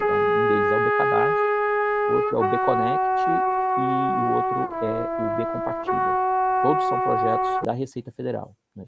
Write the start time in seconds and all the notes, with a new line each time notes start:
0.00 G#4
2.40 F#4
4.69 E4
5.87 F#4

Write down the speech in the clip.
Então, um deles é o B-Cadastro, outro é o B-Connect e, e, o outro é o B-Compartilha. Todos são projetos da Receita Federal, né?